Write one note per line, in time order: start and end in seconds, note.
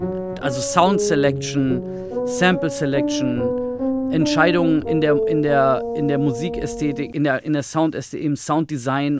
0.00 0.42 F#3
0.42 0.84 C#4
0.84 1.25 G#3
1.25 1.67 C#3
1.69 2.11 F#3
2.11 2.51 B3
2.51 2.93 C#4
2.95 3.37 D4
3.37 3.78 B3
3.78 4.20 C4
4.21 4.57 D4
4.57 4.78 C4
4.85 5.05 A#3
5.05 5.45 A3
5.45 7.13 A#3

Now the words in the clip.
also Sound Selection, Sample Selection, Entscheidungen in der, in der, in der Musikästhetik, in der, in der Soundästhetik, im Sounddesign